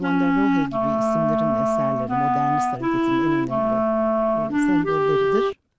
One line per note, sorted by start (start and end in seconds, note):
0.00 0.69 C#4
0.71 2.08 A3
2.08 2.76 B3
2.80 3.48 E4
3.48 4.50 A3
4.50 4.84 D4
4.84 5.53 G4